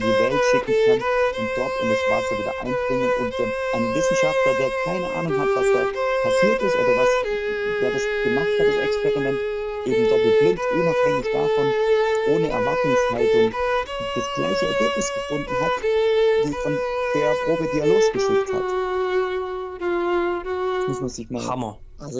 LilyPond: \new Staff \with { instrumentName = "violin" } { \time 4/4 \tempo 4 = 91 c''8 b'8 a'8 b'8 c''2 | b'4 c''2. | g'4 c''4 b'4 gis'4~ | gis'2. a'4 |
b'4 a'2 b'4 | a'8 b'8 cis''2~ cis''8 b'8 | a'4 b'2 a'8 g'8 | fis'2 f'4 fis'4 | }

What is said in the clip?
die Welt schicken kann und dort in das Wasser wieder einbringen. Und der, ein Wissenschaftler, der keine Ahnung hat, was da passiert ist oder was, wer das gemacht hat, das Experiment, eben doppelblind, unabhängig davon, ohne Erwartungshaltung, das gleiche Ergebnis gefunden hat, wie von der Probe, die er losgeschickt hat. Das muss man sich mal. Hammer. Also